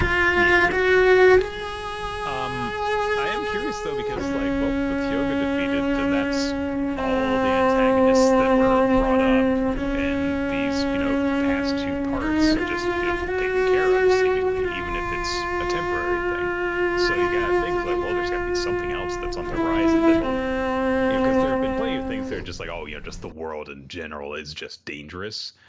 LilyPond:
\new Staff \with { instrumentName = "cello" } { \time 4/4 \tempo 4 = 86 f'4 fis'4 gis'2~ | gis'2 cis'2~ | cis'2 c'2~ | c'2 cis'2~ |
cis'4. dis'8 f'4 fis'4~ | fis'4 f'2.~ | f'1 | e'4 c'2. | }